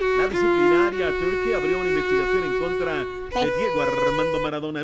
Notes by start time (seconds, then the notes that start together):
0.00 F#4
0.32 F4
0.92 F#4
3.31 B4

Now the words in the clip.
La disciplinaria Turkey abrió una investigación en contra de Diego Armando Maradona.